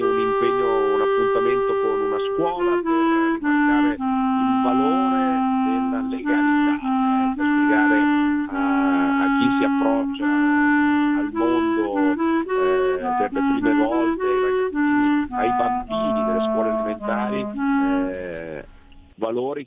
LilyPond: \new Staff \with { instrumentName = "clarinet" } { \time 4/4 \tempo 4 = 106 g'1~ | g'8 f'8 e'4 d'4 c'4~ | c'2. d'4 | c'4 d'2 cis'4~ |
cis'2 d'2 | e'4 d'8 e'8 fis'4 b8 cis'8 | d'8 e'8 fis'4 d'4 b4 | a2 gis4 cis'4 | }